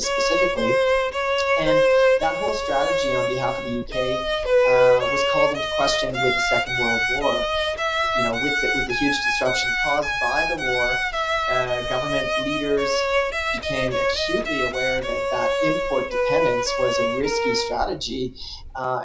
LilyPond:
\new Staff \with { instrumentName = "violin" } { \time 4/4 \tempo 4 = 108 cis''4 c''4 cis''4 c''4 | cis''2. dis''4 | b'4 cis''4 dis''4 f''4 | fis''4 dis''4 e''4 fis''4 |
gis''4 fis''4 gis''4 fis''4 | e''4 dis''2 cis''4 | e''8 dis''8 cis''8 dis''8 e''8 fis''8 cis''4~ | cis''4 b'4 cis''4 ais'4 | }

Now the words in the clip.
specifically. And that whole strategy on behalf of the UK uh, was called into question with the Second World War. You know, with the, with the huge disruption caused by the war, uh, government leaders became acutely aware that that import dependence was a risky strategy uh,